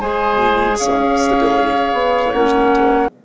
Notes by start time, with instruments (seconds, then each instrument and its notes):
0.00 bassoon G#3, clarinet G#4, oboe C5, flute G#5
0.79 bassoon C#4, oboe C#5, flute F5
1.93 bassoon B3
2.32 bassoon A#3, clarinet C#4, flute F#5